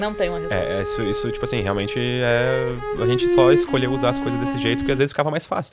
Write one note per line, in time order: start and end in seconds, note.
0.00 2.28 G#4
2.28 2.74 A#4
2.78 2.98 G#4
2.98 3.19 F#4
3.19 3.65 F4
3.66 5.00 C#4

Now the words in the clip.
Não tem uma resposta. É, é, isso, isso, tipo assim, realmente é. A gente só escolheu usar as coisas desse jeito, porque às vezes ficava mais fácil